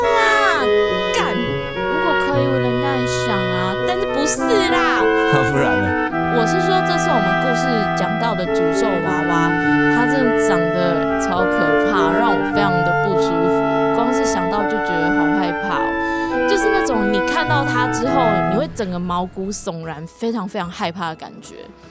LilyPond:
<<
  \new Staff \with { instrumentName = "clarinet" } { \time 4/4 \tempo 4 = 103 e''4 dis''4 cis''2 | dis''2.~ dis''8 e''8 | fis''2~ fis''8 e''4.~ | e''2.~ e''8 fis''8~ |
fis''4. e''2 d''8~ | d''8 e''8 f''16 g''16 f''4 e''4.~ | e''4 fis''4. g''8 a''4 | g''4 fis''2 e''4 | }
  \new Staff \with { instrumentName = "oboe" } { \time 4/4 cis''4 b'2 ais'4 | b'2. a'8 g'8~ | g'8 c''4 b'8 a'8 g'4.~ | g'2~ g'8 a'4.~ |
a'2. g'8 f'8~ | f'8 ais'4 a'2~ a'8~ | a'1 | b'8 cis''8 b'4. a'8 gis'4 | }
  \new Staff \with { instrumentName = "clarinet" } { \time 4/4 gis'2. fis'4~ | fis'2.~ fis'8 e'8~ | e'4. dis'4 b4.~ | b2~ b8 cis'4 d'8~ |
d'2~ d'8 cis'4 d'8~ | d'2~ d'8 cis'4.~ | cis'4 d'2 e'4~ | e'2 dis'4 b4 | }
  \new Staff \with { instrumentName = "tuba" } { \time 4/4 cis'4 gis8 fis8 f8 cis8 fis4 | b,2~ b,8 b4 c'8 | b8 a4 b4 e4.~ | e2~ e8 a8 g8 fis8 |
e8 d4 a2 ais8 | a8 g4 d4 a4.~ | a4 d'2 cis'4 | b8 a8 b4 b,4 e4 | }
>>